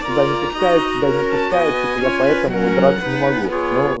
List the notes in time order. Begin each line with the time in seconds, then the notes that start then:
0.00 A#3 F4 D5 A#5
0.51 D#4 F#4 D#5
1.03 C#4 A#4
1.30 A5
1.50 B3 D#5 G#5
1.98 C#4 F4 C#5
2.25 B4
2.46 F#3 C#4 A#4 F#5
3.00 B3 D#4 B4
3.47 F4 G#4 C#5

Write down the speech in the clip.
туда не пускают, туда не пускают, типа я поэтому драться не могу. Но